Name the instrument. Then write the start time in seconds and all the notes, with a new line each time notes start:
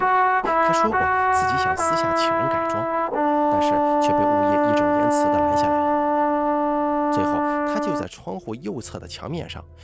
trombone
0.00 F#4
0.46 E4
0.92 F#4
1.77 E4
3.14 D4